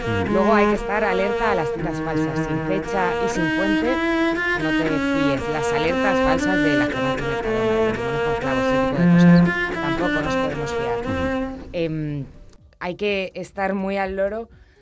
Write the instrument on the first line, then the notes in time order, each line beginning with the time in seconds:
cello
0.00 A#3
0.27 G#3
0.76 A#3
1.81 D#3
2.83 A#3
3.34 D#4
3.85 E4
4.36 F4
4.60 D#4
4.88 C#4
5.38 A#3
5.88 C4
6.39 D4
6.92 C4
7.18 A#3
7.43 A3
7.95 A#3
8.42 C4
8.97 F3
9.45 F4
9.74 E4
10.01 D4
10.24 C4
10.53 A#3
11.03 C4